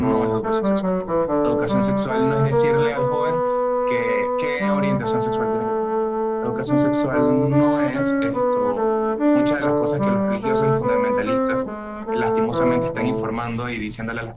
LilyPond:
\new Staff \with { instrumentName = "bassoon" } { \time 4/4 \tempo 4 = 144 a,4 a8 g8 fis8 e8 d4 | g4 a4 ais4 b4~ | b2. g4 | a1 |
d'4 d4 d'4 cis'4 | b4 a4 d'4 d4 | g4 a4 b4 c'4 | gis4 a4 e4 a,4 | }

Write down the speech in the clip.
no es educación sexual. Educación sexual no es decirle al joven que, qué orientación sexual tiene que tener. Educación sexual no es esto, muchas de las cosas que los religiosos y fundamentalistas lastimosamente están informando y diciéndole a las